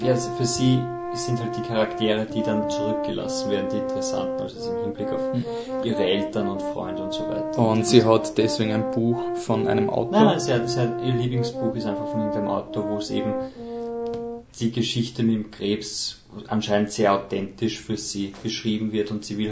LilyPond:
\new Staff \with { instrumentName = "horn" } { \time 4/4 \tempo 4 = 133 f'1~ | f'4 d'2 c'4~ | c'2 ais4 c'4 | ais8 c'8 d'8 dis'8 f'8 d'8 dis'4~ |
dis'4 f'4 dis'8 d'8 c'4 | f'4 g'4 f'2~ | f'4 ais8 c'8 d'2 | dis'4 c'4 ais2 | }